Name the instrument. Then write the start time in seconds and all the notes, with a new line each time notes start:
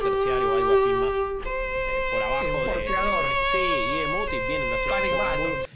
viola
0.00 G4
1.45 C5
2.86 C#5
4.27 C5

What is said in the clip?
terciario o algo así más eh, por abajo de, Sí, y Emotive vienen de hacer un juego muy,